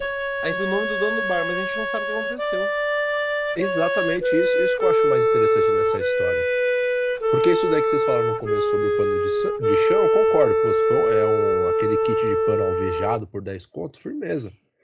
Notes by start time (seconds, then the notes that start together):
0.00 C#5
2.37 D5
3.58 C#5
4.21 B4
4.79 A4
5.99 B4
7.19 A4
8.43 G#4
9.60 A4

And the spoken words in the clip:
A gente sabe o nome do dono do bar, mas a gente não sabe o que aconteceu. Exatamente isso, isso que eu acho mais interessante nessa história. Porque isso daí que vocês falaram no começo sobre o pano de, de chão, eu concordo. Pô, se for é um, aquele kit de pano alvejado por 10 conto, firmeza.